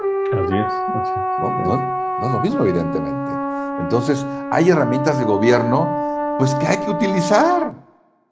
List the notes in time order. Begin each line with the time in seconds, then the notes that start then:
0.00 G4
0.50 F#4
2.47 C#4
4.74 D4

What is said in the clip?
Así es, así es. ¿No? es lo mismo, evidentemente. Entonces, hay herramientas de gobierno, pues que hay que utilizar.